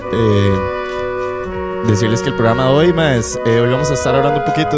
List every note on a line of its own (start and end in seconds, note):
0.00 1.44 B3
0.00 4.04 F#4
0.00 1.46 B4
0.00 1.47 D5
1.44 3.27 F#3
1.44 3.31 C#5
1.50 3.30 A#4
3.30 4.04 B3
3.30 4.76 B4
3.30 4.03 D#5
4.03 4.41 A#3
4.03 4.76 G#4
4.03 4.76 F5
4.43 4.76 G#3